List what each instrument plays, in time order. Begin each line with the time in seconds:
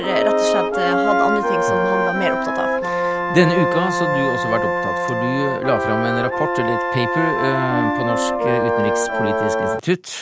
0.00 bassoon C4, trombone D#4, horn G#4, clarinet D#5
0.71 bassoon C#4, trombone C#4, clarinet F5
1.08 trombone F4
1.41 bassoon A#3, horn C#5, clarinet G5
2.11 bassoon C4, trombone E4, horn C5
2.45 clarinet G#5
2.81 bassoon F3, trombone F4, clarinet A5
5.61 bassoon E4, trombone G4, clarinet G5
6.29 trombone F4, bassoon F4, clarinet A5
7.35 bassoon E4
7.69 bassoon D4, horn D5
8.05 bassoon C4
8.38 bassoon A#3
8.44 clarinet G5
9.08 bassoon A3, trombone E4, horn C#5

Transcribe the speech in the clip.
eh, rett og slett eh, hatt andre ting som han var mer opptatt av. Denne uka så har du også vært opptatt, for du la fram en rapport, eller et paper, på Norsk utenrikspolitisk institutt,